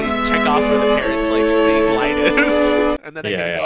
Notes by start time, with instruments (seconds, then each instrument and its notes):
0.00 cello G#3, viola B3, violin E5
0.52 violin G#4 D5
1.01 cello A3, viola E4, violin A4 C#5
2.00 cello B3, viola D4, violin D5
2.47 violin G#4